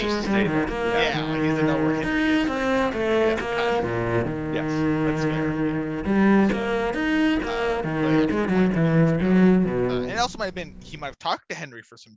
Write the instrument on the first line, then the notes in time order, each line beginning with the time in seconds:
cello
0.00 G#3
0.26 G3
0.46 D#3
0.68 A#3
1.13 D#3
2.03 D#4
2.47 C4
2.92 A3
3.40 A#3
3.83 A#2
4.25 D#3
6.04 G3
6.52 A#3
6.93 D#4
7.42 A#3
7.84 D#3
8.30 G#3
8.48 F#3
8.74 E3
9.20 F#3
9.65 B2